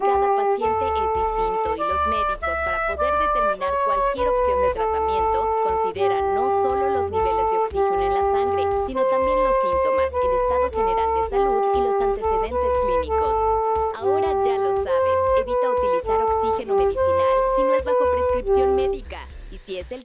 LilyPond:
\new Staff \with { instrumentName = "saxophone" } { \time 4/4 \tempo 4 = 101 g'4 a'2 d''4 | e''4 d''4 cis''4 b'4 | a'2 g'2 | a'4 g'2 c''4~ |
c''4 b'4 a'4 g'4~ | g'8 a'8 b'4 a'4. g'8~ | g'4 c''4 b'4 a'4 | g'8 c''4. b'4 g'4 | }